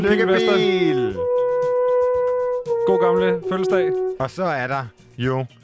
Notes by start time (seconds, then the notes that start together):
0.00 F#4
1.14 B4
2.65 A#4
3.41 F#4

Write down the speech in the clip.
Lykkebil! God gamle fødselsdag. Og så er der jo,